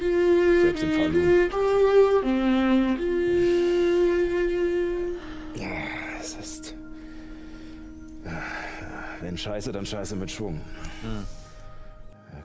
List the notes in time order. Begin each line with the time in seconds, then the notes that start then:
0.00 F4
0.74 D#4
1.12 F4
1.51 G4
2.22 C4
2.98 F4
5.16 D#4